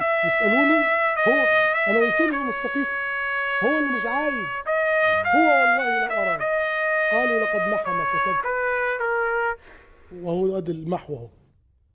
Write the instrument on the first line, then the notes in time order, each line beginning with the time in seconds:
trumpet
0.00 E5
1.16 D#5
1.74 E5
2.00 D#5
2.31 C#5
4.65 D#5
5.24 F5
5.79 F#5
6.09 E5
6.39 D#5
7.84 C#5
8.43 B4
8.99 A#4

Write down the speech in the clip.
تسألوني؟ هو أنا قلت له يوم السقيفة هو اللي مش عايز. هو والله لو أراد. قالوا لقد محى ما كتبت وهو أدي المحو أهو.